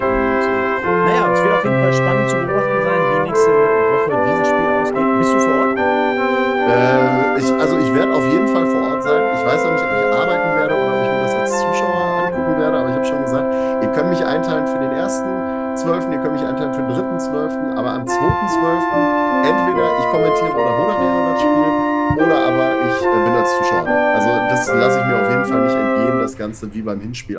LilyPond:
<<
  \new Staff \with { instrumentName = "trumpet" } { \time 4/4 \tempo 4 = 73 c''4. d''8 e''4 d''4 | c''4 d''4 e''4 g''4~ | g''8 f''8 e''2 f''4~ | f''4 g''4 a''4 g''4~ |
g''1~ | g''2 a''2 | b''8 c'''8 ais''2 g''4 | a''4 g''4 f''4 e''4 | }
  \new Staff \with { instrumentName = "horn" } { \time 4/4 g'4 a'8 b'8 c''4 b'4 | a'4 g'2.~ | g'2. a'8 b'8 | c''1~ |
c''1~ | c''2. d''4 | dis''4 d''2 c''4~ | c''4 d''4 c''8 b'8 c''4 | }
  \new Staff \with { instrumentName = "trombone" } { \time 4/4 e'4 f'4 g'4. f'8 | e'4 d'4 c'4 d'8 c'8 | d'4 c'2.~ | c'8 d'8 e'4 f'4 e'4~ |
e'1~ | e'2 f'2~ | f'2. g'4 | f'4 d'4 g'2 | }
  \new Staff \with { instrumentName = "tuba" } { \time 4/4 c'4 f4 c4 g4 | a4 b4 c'4 b4~ | b4 c'2 a4 | gis4 g4. f8 c'4~ |
c'1~ | c'2 f'8 e'8 d'8 c'8 | ais8 a8 ais8 c'8 d'4 e'4 | f'4 b4 g4 c'4 | }
>>